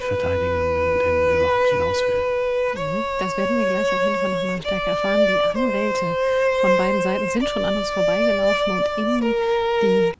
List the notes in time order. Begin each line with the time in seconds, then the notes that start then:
0.00 B4
2.75 C#5
4.64 D5
5.54 C5
7.40 D5
9.21 A#4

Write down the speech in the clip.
Verteidigung denn überhaupt hinaus will. Mhm. Das werden wir gleich auf jeden Fall noch mal stärker erfahren. Die Anwälte von beiden Seiten sind schon an uns vorbeigelaufen und in die,